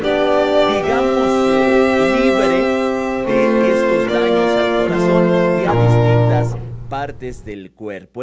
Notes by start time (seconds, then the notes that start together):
0.00 B3 D4 G4 D5
0.83 C4 E5
3.25 A3 F4 C5
4.07 A#3 D5
4.87 F3 A3 C5
5.68 A#2 D4 A#4